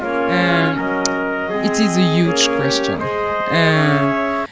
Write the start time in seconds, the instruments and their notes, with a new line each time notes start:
0.00 double bass A#3, clarinet C#4 C#5, trumpet F4
0.40 double bass G#3
0.76 double bass F#3, trumpet A#4, clarinet D#5
1.49 double bass G#3, clarinet C4, trumpet G#4
2.23 double bass A#3, clarinet C#4 C#5
2.59 trumpet G4
2.97 double bass G#3, clarinet G#4 D#5, trumpet C5
3.71 double bass C#4, trumpet C#5, clarinet E5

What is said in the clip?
Um, it is a huge question. Uh,